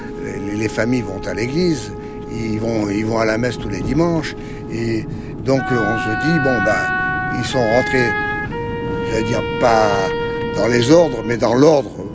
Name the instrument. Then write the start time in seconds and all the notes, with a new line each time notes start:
oboe
0.00 G#4
5.55 F#4
7.50 G#4
8.50 A#4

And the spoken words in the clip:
les, familles vont à l'église, ils vont, ils vont à la messe tous les dimanches, et donc on se dit bon ben ils sont rentrés, j'allais dire pas dans les ordres, mais dans l'ordre